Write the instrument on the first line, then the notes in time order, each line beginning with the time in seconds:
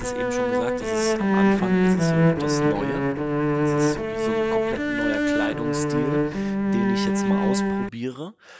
cello
0.02 B3
0.81 A3
1.19 G3
1.59 F#3
1.97 E3
2.36 D3
2.76 C#3
3.17 D3
3.96 A3
4.76 D4
5.52 D3
6.34 G3